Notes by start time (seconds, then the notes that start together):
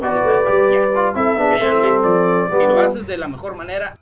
0.00 B3 F#4 B4 D5
0.23 A3
0.44 G3 G4
0.95 F4
1.14 C4 E4 A4 E5
1.36 B3 D4 G#4
1.59 A3 C4 A4
1.81 G3
2.02 F3 D5
2.50 G3 B3 G4
2.73 F4